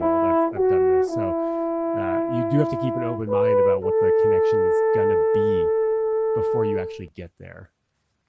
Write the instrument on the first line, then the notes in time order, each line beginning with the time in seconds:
horn
0.00 E4
0.55 F#4
1.08 E4
3.27 B4
3.82 A4